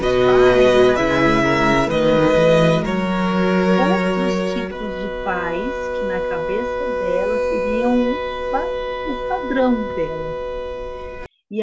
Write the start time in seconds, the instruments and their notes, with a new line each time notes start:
0.00 cello B2, viola F#4, violin B4 D#5
0.95 cello C#3, viola E4, violin E5
1.43 violin A#4
1.88 cello D#3, viola F#4, violin B4 D#5
2.36 cello E3
2.81 cello F#3, violin A#4 C#5
4.70 cello B3, violin B4 D#5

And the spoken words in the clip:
os pais, ela acaba encontrando outros tipos de pais que na cabeça dela seriam o padrão dela. E